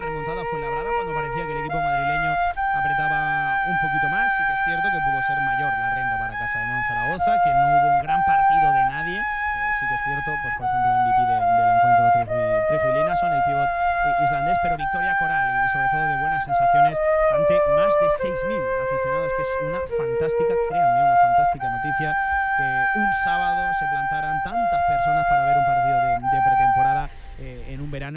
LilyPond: \new Staff \with { instrumentName = "flute" } { \time 4/4 \tempo 4 = 71 ais'2 f''4 g''4~ | g''2.~ g''8 gis''8~ | gis''8 f''4 g''4 gis''4.~ | gis''8 fis''4 f''4 dis''4 f''8~ |
f''4. g''2 f''8 | dis''8 d''4 c''2 ais'8~ | ais'8 f''4 g''2~ g''8~ | g''4 f''2 g''4 | }